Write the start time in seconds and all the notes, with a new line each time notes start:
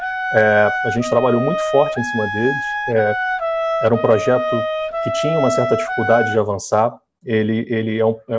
0.00 F#5
0.99 D#5
1.94 G#5
2.96 F#5
3.39 E5
3.92 D#5
4.91 E5
5.87 F#5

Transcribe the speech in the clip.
É, a gente trabalhou muito forte em cima deles. É, era um projeto que tinha uma certa dificuldade de avançar, ele, ele é, um, é